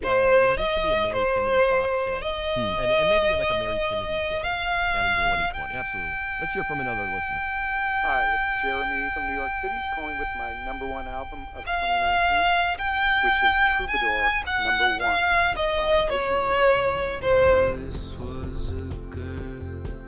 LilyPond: \new Staff \with { instrumentName = "violin" } { \time 4/4 \tempo 4 = 108 c''4 dis''4 c''2 | dis''1 | f''2 g''2~ | g''1~ |
g''1~ | g''4 f''2 g''4~ | g''4 gis''4 fis''4 f''4 | dis''4 cis''2 c''4 | }